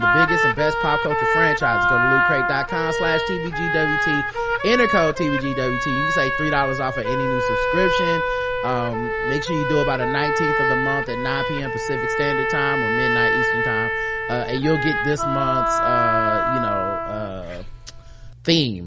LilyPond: \new Staff \with { instrumentName = "oboe" } { \time 4/4 \tempo 4 = 111 f'8 a'8 ais'4 a'4 f'4~ | f'4 ais'4. gis'4. | ais'8 cis''4 c''8 cis''2~ | cis''4 b'2.~ |
b'8 a'4 b'4 a'4.~ | a'8 b'4 a'2~ a'8~ | a'2. gis'4 | e'1 | }